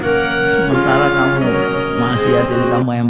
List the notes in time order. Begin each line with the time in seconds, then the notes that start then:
0.00 A#3 C#4 A#4 F#5
0.70 G#3 F4 F5
1.39 F#3 A#4 D#5
2.12 G#3 C4 G#4
2.48 F#4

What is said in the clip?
Sementara kamu maksiat ini kamu